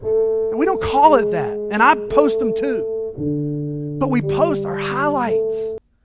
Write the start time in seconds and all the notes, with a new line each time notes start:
0.02 A3
1.03 G#3
2.08 A3
3.17 D3
4.21 G3
5.25 A3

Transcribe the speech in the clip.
And we don't call it that. And I post them too. But we post our highlights.